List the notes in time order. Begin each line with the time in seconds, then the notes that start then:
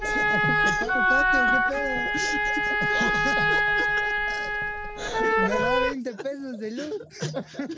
0.00 G#4
0.87 F#4
1.72 G#4
5.12 A4
5.50 B4